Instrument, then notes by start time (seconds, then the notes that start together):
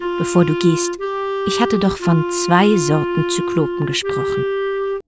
clarinet
0.00 F4
0.98 G4
1.99 F4
4.01 G4